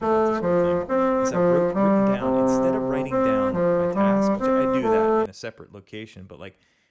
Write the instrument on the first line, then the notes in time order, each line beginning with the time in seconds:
bassoon
0.01 A3
0.41 F3
0.88 C4
1.32 F3
1.73 G3
2.18 C3
3.10 C4
3.52 F3
3.94 G3
4.39 C4
4.82 A3